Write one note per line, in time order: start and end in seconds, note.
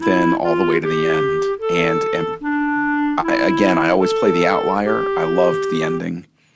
0.00 0.39 E4
0.41 0.81 F4
0.81 1.58 G4
1.58 2.38 A4
2.40 3.20 D4
3.20 3.97 E4
3.97 4.77 A4
4.84 6.02 G4